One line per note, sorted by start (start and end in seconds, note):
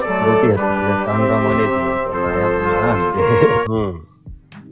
0.00 0.56 A4
0.00 0.52 D5
0.06 0.55 F#3
0.06 0.58 A3
0.55 1.07 G3
0.55 1.08 D4
0.55 2.11 G4
0.55 1.07 B4
1.07 2.62 C4
1.07 1.60 C4
1.07 2.10 E5
1.60 2.11 C3
2.11 3.15 F3
2.11 3.15 A4
2.11 3.16 C5
2.62 3.66 F4
3.15 3.66 A#3
3.15 3.67 A#4
3.15 3.67 C#5